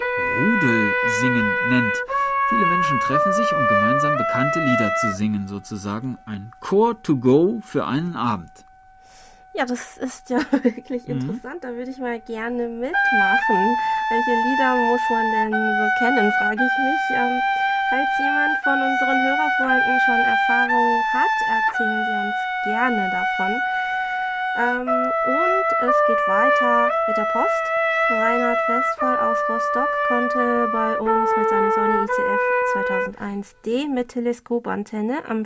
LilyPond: \new Staff \with { instrumentName = "trumpet" } { \time 4/4 \tempo 4 = 58 b'2 cis''4 d''4 | e''4 fis''2.~ | fis''1~ | fis''8 g''8 a''2 fis''4 |
g''2 fis''4 g''4 | a''4 fis''2. | e''4 d''4 e''2 | d''2 a'4 b'4 | }